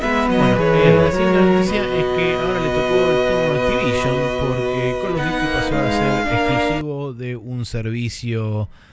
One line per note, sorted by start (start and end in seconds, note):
0.00 0.28 G#3
0.00 0.55 B3
0.00 1.12 B4
0.00 0.28 E5
0.28 0.56 F#3
0.28 0.58 D#5
0.55 1.12 E3
0.55 1.10 G#4
0.55 1.68 C#5
1.12 1.67 F#3
1.12 5.16 F#4
1.12 1.65 A#4
1.65 5.14 B2
1.65 6.24 B4
1.65 5.16 D#5
5.16 5.43 B3
5.16 6.24 D#4
5.16 5.71 F#5
5.43 5.71 A#3
5.71 6.27 G#3
5.71 6.81 F5
6.24 6.81 A#3
6.24 6.80 D4
6.24 6.81 A#4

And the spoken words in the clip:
Bueno, eh, la siguiente noticia es que ahora le tocó el turno a Activision porque Call of Duty pasó a ser exclusivo de un servicio,